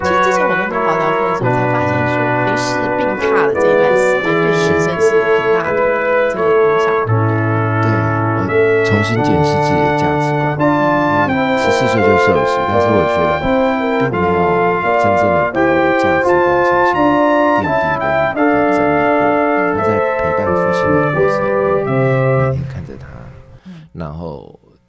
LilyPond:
<<
  \new Staff \with { instrumentName = "trumpet" } { \time 4/4 \tempo 4 = 85 cis''8 b'8 cis''4 b'2~ | b'4 d''2 cis''4 | b'4 cis''4 a'2 | e''4 fis''2 a''4 |
g''4 f''8 g''2~ g''8 | f''2 g''4 a''4 | ais''4 a''8 g''8 f''2 | e''4 d''2 e''4 | }
  \new Staff \with { instrumentName = "horn" } { \time 4/4 b'4 ais'4 fis'2~ | fis'4 e'8 fis'8 gis'4 a'4 | b'4 a'4 e'2 | a'2. d''4 |
c''2 d''4 c''8 ais'8 | a'4 d''4 c''2 | d''4 e''4 d''2 | c''2 b'4 c''4 | }
  \new Staff \with { instrumentName = "trombone" } { \time 4/4 fis'4 e'4 d'2~ | d'8 cis'8 b4 e'2~ | e'2 cis'2~ | cis'4 d'2 f'4 |
e'4 f'2 e'4 | f'2 g'4 f'4~ | f'4 e'4 a'2~ | a'2 g'2 | }
  \new Staff \with { instrumentName = "tuba" } { \time 4/4 fis2 b,2 | b8 a8 gis8 fis8 e4 a4 | gis4 a4 a,2 | a4 d2 d'4 |
c'8 ais8 a4 ais4 c'4 | f4 ais4 e'4 f'4 | d'4 cis'4 d'2 | a4 f8 d8 g4 c4 | }
>>